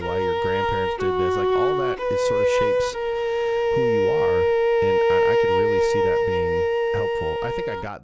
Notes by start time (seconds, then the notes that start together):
0.00 A#4
0.98 F#4
1.98 B4
2.92 A#4